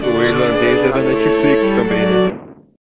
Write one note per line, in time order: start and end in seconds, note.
0.00 0.47 D3
0.00 0.92 D4
0.00 0.47 F#4
0.00 0.91 D5
0.50 0.96 B3
0.50 0.95 G#4
0.92 1.62 A3
0.92 1.83 E4
0.92 2.30 A4
0.92 1.84 C#5
1.62 1.83 G3
1.83 2.29 F#3
1.83 2.30 F#4
1.83 2.30 D5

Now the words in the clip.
O irlandês é da não vi. Netflix também, né?